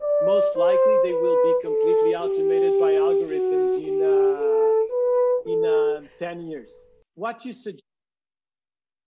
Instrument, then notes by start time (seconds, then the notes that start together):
horn
0.00 D5
0.54 C5
1.08 B4
1.63 A4
2.19 G4
3.27 F#4
3.83 G4
4.36 A4
4.89 B4
5.45 A4